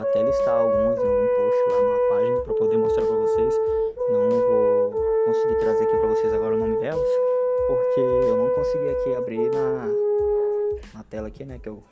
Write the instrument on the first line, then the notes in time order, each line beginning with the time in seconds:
horn
0.00 C#5
0.97 B4
2.46 A4
3.96 B4
4.91 A4
6.91 B4
9.34 A4
9.81 G#4